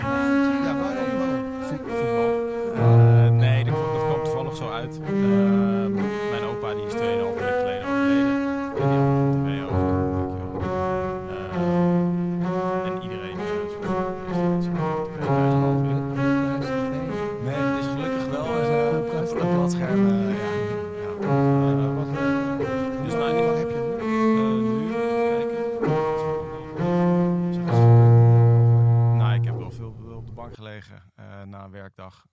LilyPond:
\new Staff \with { instrumentName = "double bass" } { \time 4/4 \tempo 4 = 65 cis'4 c'4 ais4 ais,4 | dis4. g4 gis4 ais8 | b8 cis'4 cis4 fis,4 fis8~ | fis8 f4 fis4 gis8 fis8 f8 |
dis8 cis4 cis'8 c'8 gis8 cis'8 c'8 | ais4 f8 g8 gis4 cis4 | cis'8 c'8 ais4 a4 ais4 | dis4 f4 ais,2 | }